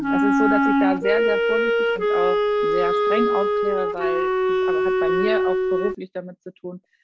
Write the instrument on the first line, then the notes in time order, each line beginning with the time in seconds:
clarinet
0.00 C#4
1.01 A#4
1.98 G#4
3.97 F#4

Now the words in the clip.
Das ist so, dass ich da sehr, sehr vorsichtig und auch sehr streng aufkläre, weil es aber hat bei mir auch beruflich damit zu tun,